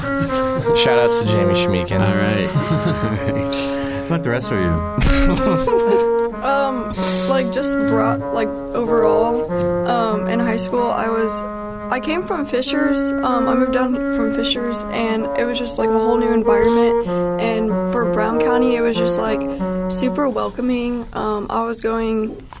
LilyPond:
\new Staff \with { instrumentName = "bassoon" } { \time 4/4 \tempo 4 = 95 cis'8 c'8 ais4 f4 fis4 | gis4 cis2 gis4 | cis'8 c'8 ais4 gis4 fis4 | cis'4 cis4 dis4 f4 |
fis4 gis2. | cis'4 c'4 cis'4 gis4 | cis4 a4 ais4 f4 | fis8 f8 dis4 f8 cis8 fis4 | }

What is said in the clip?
Shout outs to Jamie Schmeeken. All right. All right. How about the rest of you? Um, like just brought like overall, um, in high school I was, I came from Fishers. Um, I moved down from Fishers, and it was just like a whole new environment. And for Brown County, it was just like super welcoming. Um, I was going